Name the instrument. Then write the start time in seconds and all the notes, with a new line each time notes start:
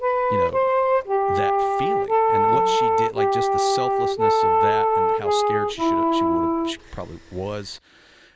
saxophone
0.00 B4
0.51 C5
1.04 G4
2.07 A4
3.12 G4
4.16 A4
5.20 G#4
5.73 E4